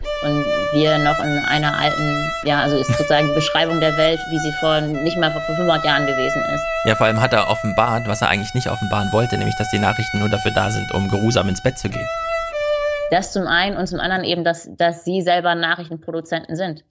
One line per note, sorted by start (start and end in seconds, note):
0.04 0.84 D5
0.84 1.23 E5
1.23 1.63 F#5
1.63 2.45 E5
2.46 3.69 D5
3.69 4.10 E5
4.12 4.93 F#5
4.93 8.31 E5
8.31 11.91 F#5
11.92 12.52 E5
12.52 13.14 D5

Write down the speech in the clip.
Und wir noch in einer alten, ja, also ist sozusagen die Beschreibung der Welt, wie sie vor nicht mal vor 500 Jahren gewesen ist. Ja, vor allem hat er offenbart, was er eigentlich nicht offenbaren wollte, nämlich, dass die Nachrichten nur dafür da sind, um geruhsam ins Bett zu gehen. Das zum einen und zum anderen eben, dass, dass sie selber Nachrichtenproduzenten sind.